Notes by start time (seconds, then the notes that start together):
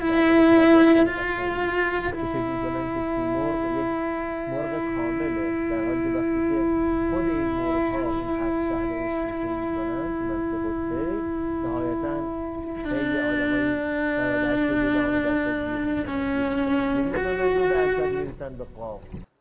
0.00 E4
1.06 F4
2.13 E4
12.84 D4
16.06 C#4
17.16 F#4